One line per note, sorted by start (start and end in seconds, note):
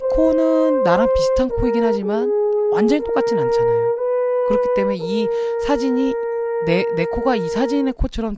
0.00 1.50 C5
1.50 2.00 A#4
2.01 2.99 G#4
2.99 3.97 A#4
3.97 4.97 B4
4.99 7.97 A#4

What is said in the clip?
코는 나랑 비슷한 코이긴 하지만 완전히 똑같진 않잖아요. 그렇기 때문에 이 사진이 내, 내 코가 이 사진의 코처럼